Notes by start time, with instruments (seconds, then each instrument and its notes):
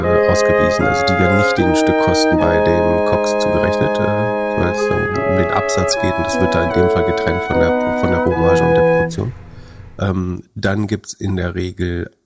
0.00 tuba G#3, trombone G#4, horn C5, trumpet D#5
0.79 tuba C#4, horn C#5, trumpet F5
1.22 horn C5
1.56 tuba D#4, trombone D#4, horn A#4, trumpet G5
2.37 tuba G#3, horn C5, trumpet G#5
4.77 trombone G#4
5.13 tuba C#4, horn C#5, trumpet E5
5.91 trombone E4, trumpet G#5
6.32 tuba B3
6.70 tuba A3, trumpet F#5
7.50 tuba B3, trombone D#4, horn B4
8.29 tuba E3, trombone B3, trumpet G#5